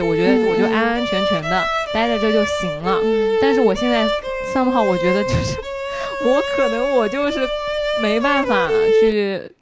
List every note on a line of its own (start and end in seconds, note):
0.00 0.94 A4
0.95 1.42 D5
1.42 1.86 E5
1.86 2.80 D5
2.84 3.74 A4
3.74 4.21 D5
4.22 5.62 C5
5.62 7.26 C#5
7.27 8.21 D5
8.21 8.43 C#5
8.43 8.67 B4
8.67 9.12 A4